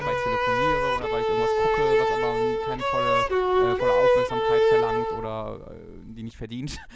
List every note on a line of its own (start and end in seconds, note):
0.00 1.01 B4
1.01 2.78 A4
2.79 3.30 C#5
3.30 3.79 F#4
3.79 4.28 B4
4.28 5.29 A4